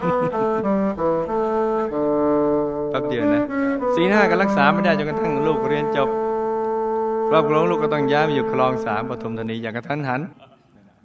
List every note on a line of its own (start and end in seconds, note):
0.00 0.30 B3
0.31 0.62 A3
0.62 0.94 G3
0.96 1.26 E3
1.26 1.89 A3
1.89 3.16 D3
3.18 3.47 D4
3.47 3.79 C#4
3.79 4.10 B3
4.11 4.40 A3
4.40 5.03 G3
5.08 9.47 A3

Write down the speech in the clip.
ไม่นานครับแป๊บเดียวครับแป๊บเดียวแป๊บเดียวนะครับศีลห้าก็รักษาไม่ได้จนกระทั่งลูกเรียนจบครอบครัวของลูกก็ต้องย้ายมาอยู่คลองสามปทุมธานีอย่างกระทันหัน